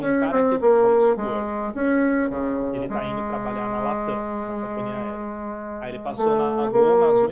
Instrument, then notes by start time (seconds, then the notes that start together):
bassoon
0.00 C#4
0.31 C4
0.61 A#3
1.16 G#3
1.74 C#4
2.29 C#3
2.89 G#3
6.17 A3
6.71 A#3